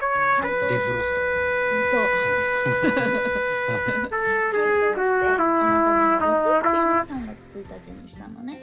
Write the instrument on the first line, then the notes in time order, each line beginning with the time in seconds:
trumpet
0.00 C#5
0.43 B4
4.11 A4
4.53 G#4
4.96 F#4
5.38 E4
6.21 D#4
6.64 E4